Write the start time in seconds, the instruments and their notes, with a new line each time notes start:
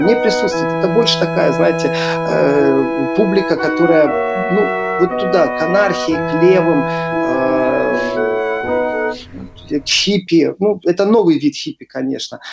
0.00 tuba B3, trombone D#4, horn B4, trumpet F#5
0.51 tuba E3, trombone E4, trumpet G#5
2.56 tuba E4
3.57 tuba D#4, trombone F#4, trumpet F#5
4.06 tuba A#3, horn C#5, trumpet E5
4.56 tuba F#3, horn A#4
5.09 tuba B3, horn B4, trumpet D#5
6.10 tuba E3, trombone E4, trumpet G#5
7.12 tuba E4
7.37 tuba D#4
7.64 tuba C#4, horn C#5
7.90 tuba B3
8.14 tuba A3, trumpet F#5
8.64 tuba B3, trombone D#4, horn B4
8.91 horn A4